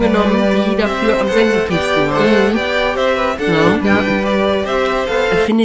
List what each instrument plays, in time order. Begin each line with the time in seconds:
0.00 cello G3, viola G4, violin B4 D5
0.83 cello C4, violin C5 E5
1.26 cello B3, viola A4, violin F#5
1.47 cello A3
1.68 cello B3, viola G4, violin D5 G5
2.08 cello A3, viola A4, violin C5 F#5
2.51 cello B3, viola G4, violin D5 G5
2.95 cello C4, violin C5 E5
3.15 violin B4
3.38 cello D4, viola D4, violin A4 F#5
3.79 cello G3, violin B4 G5
4.22 viola G4, violin D5
4.64 cello C4, violin C5 E5
5.06 cello B3, viola A4, violin F5
5.30 cello A3